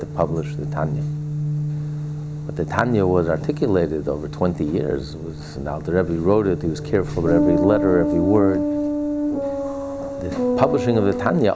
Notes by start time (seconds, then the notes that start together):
0.00 D3
7.25 D4
9.33 C#4
10.35 B3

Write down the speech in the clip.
to publish the Tanya. But the Tanya was articulated over 20 years. It was, and Alter Rebbe wrote it. He was careful with every letter, every word. The publishing of the Tanya